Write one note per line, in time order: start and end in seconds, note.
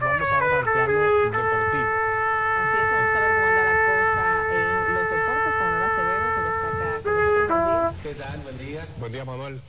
0.00 0.20 D5
0.20 0.40 C#5
0.40 0.62 B4
0.65 0.87 A4
0.87 1.32 G#4
1.32 7.03 A4
7.05 7.49 G#4
7.49 7.94 E4